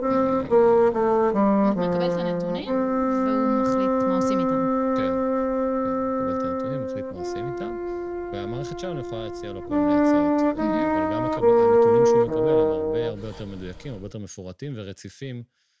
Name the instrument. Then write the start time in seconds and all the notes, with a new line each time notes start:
bassoon
0.00 C4
0.49 A#3
0.93 A3
1.32 G3
1.74 F3
2.65 C4
7.14 F4
9.69 D4
10.55 D#4
11.40 A#3
12.26 D#3